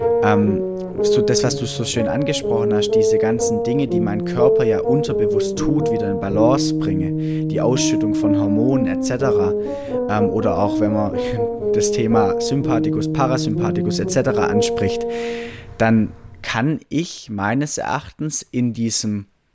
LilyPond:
\new Staff \with { instrumentName = "tuba" } { \time 4/4 \tempo 4 = 124 ais4 fis4 gis4 cis4 | cis'4 gis4 a4 ais4 | f4 a4 ais8 gis8 g8 dis8 | ais4 dis2. |
dis'4 d'4 c'4 gis4 | cis'8 b8 ais8 b8 dis'8 cis'8 b8 ais8 | gis4 ais4 dis2 | f4 fis8 gis8 ais2 | }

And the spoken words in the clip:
ähm, so das, was du so schön angesprochen hast, diese ganzen Dinge, die mein Körper ja unterbewusst tut, wieder in Balance bringe, die Ausschüttung von Hormonen etc. Ähm, oder auch wenn man das Thema Sympathikus, Parasympathikus etc. anspricht, dann kann ich meines Erachtens in diesem